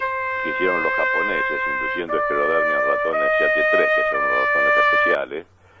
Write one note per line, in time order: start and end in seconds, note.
0.00 2.05 C5
2.08 3.11 D5
3.11 4.13 D#5
4.13 5.15 D5